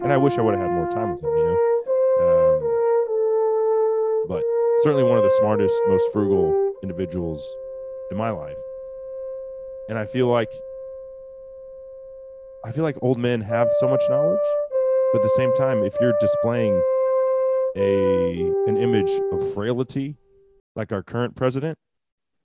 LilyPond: \new Staff \with { instrumentName = "horn" } { \time 4/4 \tempo 4 = 98 f'2 ais'4 c''4~ | c''16 ais'8. a'2 ais'4 | c''4 ais'4 g'4 c''4~ | c''1~ |
c''1~ | c''2 d''2 | c''2 d''4 c''4~ | c''4 b'4 g'2 | }